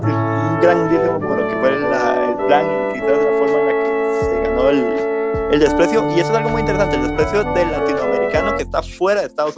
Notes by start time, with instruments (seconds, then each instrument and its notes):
0.00 tuba A2, trombone C#4, horn E4, trumpet A4
0.58 tuba A3
0.90 tuba G3, trombone B3
1.19 tuba F#3, trombone A3, horn D4, trumpet D5
1.49 horn E4
1.79 tuba B3, trombone D4, horn F#4
2.37 tuba G3, horn B4, trumpet E5
2.97 tuba A3, trombone C#4, horn A4
5.63 trombone D4, tuba D4, trumpet F#5
5.95 tuba D3
6.85 tuba D4
7.14 tuba C#4, trombone E4
7.42 tuba B3, trombone D4, horn D5
7.72 tuba A3, trombone C#4
8.01 tuba G#3, trombone B3, trumpet E5
8.32 tuba A#3, trombone C#4, horn C#5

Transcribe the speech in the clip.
un grandísimo muro, que fue la, el plan y quizás la forma en la que se ganó el, el desprecio. Y eso es algo muy interesante, el desprecio del latinoamericano que está fuera de Estados